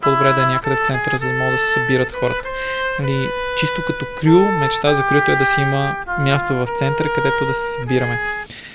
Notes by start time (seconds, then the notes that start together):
0.01 E4
0.63 A4
0.91 G#4
1.20 A4
2.12 B4
2.44 C5
3.02 B4
4.25 A4
4.85 G4
6.06 F4
6.65 A#4
7.86 G#4